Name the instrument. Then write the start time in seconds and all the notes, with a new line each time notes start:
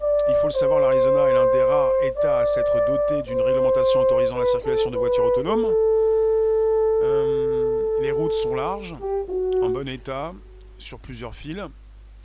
horn
0.00 D5
0.53 C5
2.15 D5
3.27 C5
4.33 B4
4.63 A4
4.92 B4
5.45 A4
8.99 G4
9.28 F#4